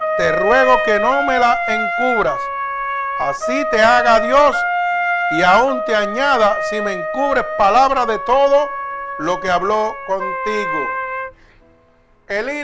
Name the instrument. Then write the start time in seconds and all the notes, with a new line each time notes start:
trumpet
0.00 D#5
1.11 F5
2.26 C#5
3.41 D#5
4.52 F5
5.67 D#5
7.92 C#5
10.19 C5